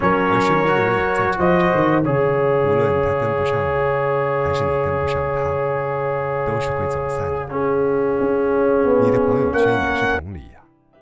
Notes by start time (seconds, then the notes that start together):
0.00 F#3 C#4 A#4 C#5
0.67 F#4
1.37 F3 C5 D#5
1.74 D#3
2.03 C#3 G#4 C#5 F5
7.49 C#4 G#4
8.20 C#4
8.84 B3
9.52 A#3 A#4 F#5